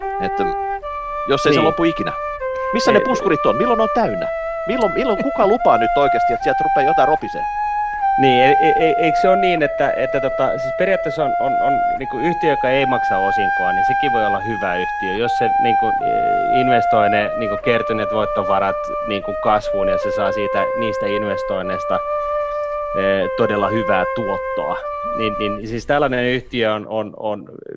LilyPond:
\new Staff \with { instrumentName = "flute" } { \time 4/4 \tempo 4 = 75 g'4 d''2 c''4 | d''4 e''2 f''4 | g''4 gis''4 g''4 f''4 | e''2 f''4 gis''4 |
g''2 gis''4 g''4 | f''4. dis''8 d''2 | dis''8 d''8 c''2 d''4~ | d''4 c''2 d''4 | }